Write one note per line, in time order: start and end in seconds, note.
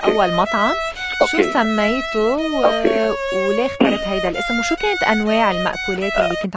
0.00 0.45 D#5
0.45 0.93 E5
0.95 1.41 F#5
1.41 2.37 E5
2.37 2.84 D#5
2.84 3.80 C#5
3.84 4.32 D#5
4.34 4.77 F5
4.77 5.25 F#5
5.26 5.73 D#5
5.73 5.97 F#5
6.01 6.21 E5
6.21 6.44 D#5